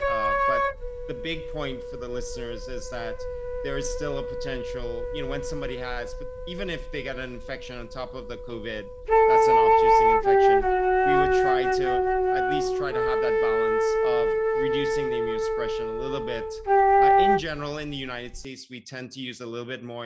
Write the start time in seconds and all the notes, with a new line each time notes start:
0.00 C#5
0.71 B4
9.08 A4
10.23 G4
10.61 F#4
12.88 A4
16.66 G4